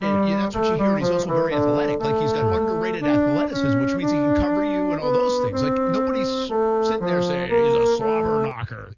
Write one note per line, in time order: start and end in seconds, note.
0.00 0.50 G3
0.53 0.77 A3
0.77 1.00 G3
1.00 1.25 F3
1.27 1.49 E3
1.49 1.98 D3
1.98 2.98 A3
3.00 3.50 D4
3.50 4.00 C#4
4.00 5.00 D4
5.00 5.50 B3
5.51 6.48 C4
6.48 6.98 A3
6.99 7.48 F3
7.48 7.98 A#3
7.98 8.48 A3